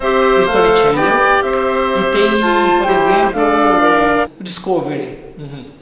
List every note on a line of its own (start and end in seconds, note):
0.00 0.46 C4
0.00 0.50 G4
0.00 0.93 C5
0.00 0.45 E5
0.45 0.92 A3
0.45 0.93 F5
0.52 0.97 A4
0.92 1.39 B3
0.92 2.40 G4
0.92 1.43 D5
0.92 1.41 G5
1.41 2.37 C4
1.41 3.36 C5
1.41 2.37 E5
2.40 2.85 F4
2.40 2.83 A5
2.83 3.32 E4
2.83 3.33 G4
2.83 3.30 G5
3.32 4.27 D4
3.32 3.80 A4
3.32 4.27 D5
3.32 4.27 F5
3.80 4.27 A#4